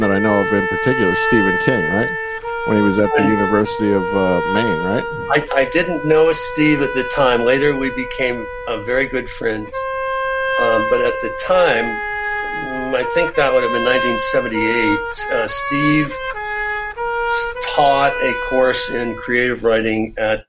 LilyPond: \new Staff \with { instrumentName = "oboe" } { \time 4/4 \tempo 4 = 99 a'1 | ais'4 a'4 ais'2~ | ais'4 b'2.~ | b'1 |
c''2. gis'4~ | gis'4. ais'8 c''2 | ais'4 gis'8 cis''4 c''8 gis'4 | ais'4 b'2. | }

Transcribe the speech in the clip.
that I know of in particular, Stephen King, right? When he was at the University of uh, Maine, right? I, I, didn't know Steve at the time. Later, we became uh, very good friends. Um, but at the time, Mm, I think that would have been 1978. Uh, Steve taught a course in creative writing at